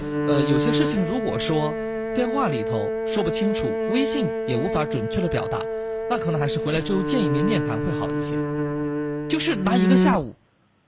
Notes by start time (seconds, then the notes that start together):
0.00 D3
0.95 A3
6.78 D3
9.64 F#3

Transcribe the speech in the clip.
呃，有些事情如果说电话里头说不清楚，微信也无法准确的表达，那可能还是回来之后见一面面谈会好一些。就是拿一个下午，